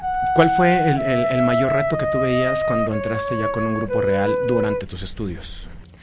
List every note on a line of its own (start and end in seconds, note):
0.00 0.96 F#5
0.96 1.91 E5
1.91 2.88 D#5
2.90 3.87 C#5
3.88 4.84 B4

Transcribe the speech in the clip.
¿Cuál fue el, mayor reto que tú veías cuando entraste ya con un grupo real durante tus estudios?